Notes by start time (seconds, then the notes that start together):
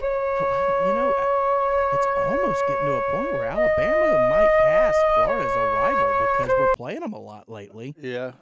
0.00 C#5
3.53 D#5
5.27 C#5
6.47 C5